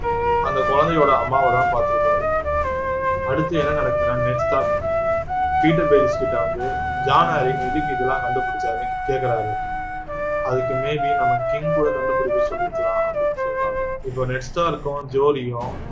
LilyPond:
\new Staff \with { instrumentName = "flute" } { \time 4/4 \tempo 4 = 137 ais'4 d''4 e''4 f''4 | d''4 dis''8 d''8 c''2 | d''2 e''8 d''8 e''4 | fis''4 d''4 e''4 fis''4~ |
fis''1~ | fis''2. d''4 | e''4 f''4 e''8 d''8 c''4 | d''8 e''16 f''16 e''4 d''8 c''4. | }